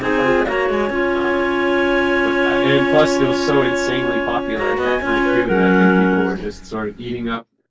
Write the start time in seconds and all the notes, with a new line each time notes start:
0.00 C4 D#4 G#4 G#5
0.23 F4
0.47 A#3 F#4 C#5 A#5
0.69 G#3 G#5
0.89 C#4 F4
4.56 A#3 F#4 A#5
4.77 B3 D#5
4.84 G#5
5.01 C#4 F4 C#5
5.25 B4
5.46 F#3 C#4 A#4 F#5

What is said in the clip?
like Minecraft. Uh, but uh, and plus, it was so insanely popular at that time too that I think people were just sort of eating up